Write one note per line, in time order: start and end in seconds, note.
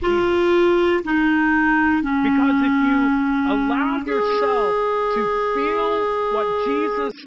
0.02 1.04 F4
1.04 2.02 D#4
2.02 4.05 C#4
4.06 7.11 G#4